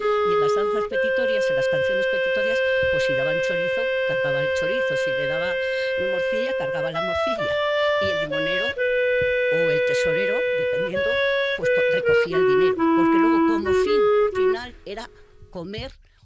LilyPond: \new Staff \with { instrumentName = "clarinet" } { \time 4/4 \tempo 4 = 132 gis'2 c''2~ | c''1~ | c''1~ | c''2.~ c''16 e''8.~ |
e''16 d''2 cis''4 b'8.~ | b'1 | cis''4. b'4 ais'8 fis'4 | e'2 fis'8 gis'4 fis'8 | }